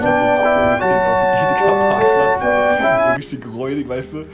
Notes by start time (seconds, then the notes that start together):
0.00 B3 D4 D5 G5
0.44 E4
0.79 F#3 F#4 C#5 A5
1.58 G3 D5
1.97 A3 C#5
2.39 B3 D5 G5
2.80 C#4 E4 E5
2.98 G#5